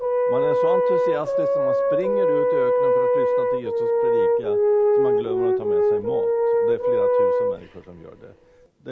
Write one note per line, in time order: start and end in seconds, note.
0.00 1.20 B4
1.24 2.03 C#5
2.03 3.63 B4
3.63 4.43 A#4
4.43 5.23 G#4
5.25 5.61 F#4
5.61 6.01 G#4
6.03 6.79 A#4
6.79 7.59 B4